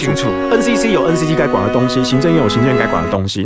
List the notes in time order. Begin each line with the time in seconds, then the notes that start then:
0.00 A#3 C#4 F#4 C#5
1.07 B3 D#5
2.10 G#3 G#4 E5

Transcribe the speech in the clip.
清楚，NCC 有 NCC 该管的东西，行政院有行政院该管的东西。